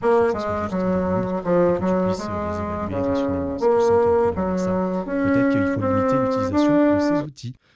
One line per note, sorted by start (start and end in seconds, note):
0.02 0.33 A#3
0.33 0.69 G#3
0.70 1.43 F#3
1.44 1.80 F3
1.80 2.16 F#3
2.17 2.89 G#3
2.89 3.59 C#3
3.59 4.32 A#3
4.35 5.05 F#3
5.05 5.78 C#4
5.80 6.51 C4
6.51 7.23 D4